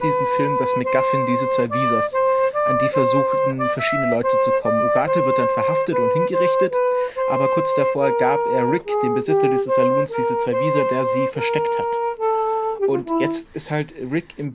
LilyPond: \new Staff \with { instrumentName = "saxophone" } { \time 4/4 \tempo 4 = 143 b'2 c''2 | d''4 c''4 d''4 c''4~ | c''8 d''8 e''4 c''4 d''4 | c''2 b'4 c''4 |
b'4 c''2 ais'4~ | ais'4 gis'4 g'4 c''4 | ais'4 c''2 ais'4~ | ais'4 a'4. g'16 f'16 e'4 | }